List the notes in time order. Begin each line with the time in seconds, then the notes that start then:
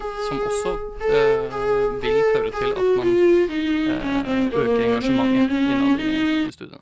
0.00 G#4
1.00 A4
1.50 G#4
2.02 A4
2.52 G#4
2.76 F#4
3.02 F4
3.48 D#4
4.01 C#4
4.24 C4
4.52 A#3
5.01 C4
5.48 C#4
5.97 D#4